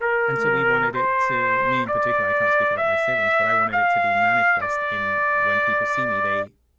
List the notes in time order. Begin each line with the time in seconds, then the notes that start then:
0.00 A#4
0.94 C5
1.87 D5
2.77 E5
3.72 F5
4.60 D5